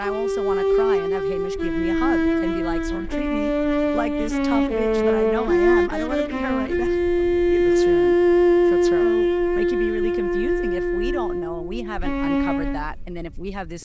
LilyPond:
\new Staff \with { instrumentName = "viola" } { \time 4/4 \tempo 4 = 150 g'1 | e'2.~ e'8. d'16~ | d'2~ d'8. cis'4 a16~ | a4.~ a16 f'4 dis'8 d'8 c'16~ |
c'8. f'2.~ f'16~ | f'1~ | f'1~ | f'2 cis'2 | }